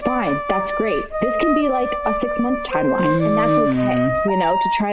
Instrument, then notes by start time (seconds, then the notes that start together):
flute
0.00 D5
1.10 D#5
1.61 D5
2.70 C5
3.19 D5
3.74 D#5
4.28 A#5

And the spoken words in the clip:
fine that's great this can be like a 6 month timeline mm. and that's okay mm. you know to try